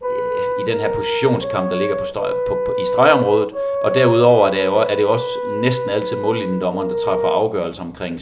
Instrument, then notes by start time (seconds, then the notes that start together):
horn
0.01 B4
0.70 A#4
1.40 C#5
2.16 B4
3.52 C#5
4.22 B4
6.70 A#4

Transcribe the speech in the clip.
i den her positionskamp, der ligger på, støj, på, på i stregområdet, og derudover er det, jo, er det også næsten altid mållinjedommeren, der træffer afgørelser omkring